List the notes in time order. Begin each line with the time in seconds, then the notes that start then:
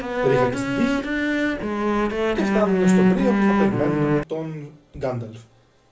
0.00 B3
0.53 C#4
1.04 D4
1.62 G#3
2.10 A3
2.38 G3
2.65 F#3
3.19 G3
3.71 D3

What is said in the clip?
περίχα και στην τύχη και φτάνουν στον πρίο που θα περιμένουν τον Γκάνταλφ.